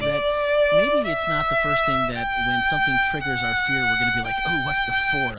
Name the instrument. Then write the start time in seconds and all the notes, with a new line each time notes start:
violin
0.00 D5
1.03 E5
2.14 G5
3.20 F#5
4.24 G5